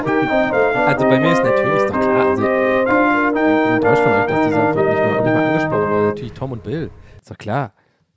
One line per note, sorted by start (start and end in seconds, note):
0.00 0.24 D#4
0.00 0.28 G4
0.00 0.26 A#4
0.00 0.52 G5
0.28 0.52 C4
0.28 0.73 D#4
0.28 0.49 D#5
0.49 0.75 A3
0.49 0.73 C5
0.49 0.99 F5
0.73 0.97 B3
0.73 0.96 D4
0.73 0.96 D5
0.96 1.44 C4
0.96 1.19 D#4
0.96 1.20 G4
0.96 1.44 D#5
1.21 1.44 F4
1.21 1.67 C5
1.44 1.91 G3
1.44 1.91 G4
1.44 1.91 D5
1.67 1.91 B4
1.92 2.86 C4
1.92 2.37 D#4
1.92 2.39 G4
1.92 2.39 C5
2.37 2.84 G4
2.37 3.10 C5
2.37 2.85 D#5
2.85 3.35 D4
2.85 3.33 F4
2.85 3.32 F5
3.13 5.70 A#4
3.33 3.80 D#4
3.33 3.82 G5
3.80 4.28 A#3
3.80 4.28 D4
3.80 4.27 F5
4.27 4.75 D#3
4.27 4.52 D#4
4.27 4.51 G5
4.51 4.75 D4
4.51 4.75 F5
4.75 5.21 G3
4.75 6.17 D#4
4.75 5.23 D#5
5.21 5.68 D#3
5.21 5.71 G5
5.70 6.19 G#3
5.70 6.18 G#4
5.70 6.18 C5